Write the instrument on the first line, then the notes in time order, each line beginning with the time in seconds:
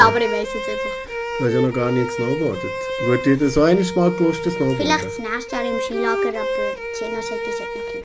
violin
0.01 A#4
0.43 C5
1.07 A#4
1.47 A4
1.70 A#4
2.52 C5
3.37 A#4
5.49 C5
5.92 G4
6.34 C5
6.75 A#4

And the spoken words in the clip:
aber ich weiß es einfach. Du hast ja noch gar nie gesnowboardet. Würde dir das so einiges Mal gelustet, Snowboarden? Vielleicht das nächste Jahr im Skilager, aber Zeno sagt, ich sollte noch ein bisschen